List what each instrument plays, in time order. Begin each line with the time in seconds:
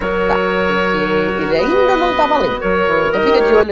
0.00 bassoon F#3, cello F#4, clarinet A#4, oboe C#5
1.57 bassoon B3, clarinet B4, oboe D#5
2.60 bassoon F#3, clarinet A#4, oboe C#5
2.87 bassoon E3
3.12 bassoon D#3, cello G4, oboe D#5
3.39 oboe C#5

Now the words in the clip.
tá? Porque ele ainda não tá valendo. Então fica de olho